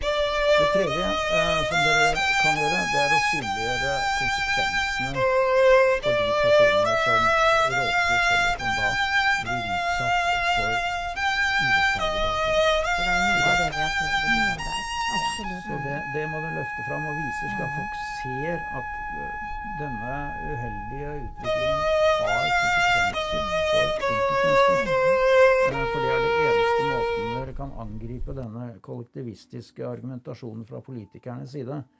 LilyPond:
\new Staff \with { instrumentName = "violin" } { \time 4/4 \tempo 4 = 70 d''4 dis''4 f''8 g''8 gis''4 | g''2 c''4 d''4 | e''4 f''4 g''4 f''4~ | f''4 g''4 dis''4 f''4 |
g''4 ais''4 gis''2~ | gis''1~ | gis''4 dis''4 f''4 dis''4 | cis''4 c''4 ais'2 | }